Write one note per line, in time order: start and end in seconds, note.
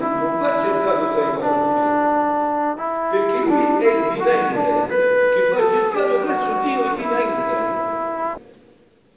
0.00 1.40 E4
1.40 2.77 D4
2.77 3.47 E4
3.49 3.83 D4
3.83 4.18 E4
4.19 4.53 F#4
4.53 4.88 D4
4.89 5.59 B4
5.59 5.94 A4
5.94 6.28 G4
6.28 6.97 F#4
6.98 8.37 E4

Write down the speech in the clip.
non va cercato tra i morti, perché lui è il vivente, che va cercato presso Dio il vivente.